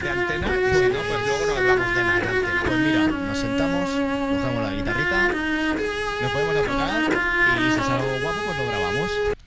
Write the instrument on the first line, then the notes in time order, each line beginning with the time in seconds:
cello
0.01 F4
0.47 F#4
0.90 G#4
1.56 F#4
1.77 F4
2.23 F#4
2.44 F4
2.67 D#4
3.09 C#4
4.86 F4
5.32 D#4
5.77 G#4
6.66 C#4
6.88 D#4
7.14 F4
7.57 D#4
7.78 C#4
7.99 G#4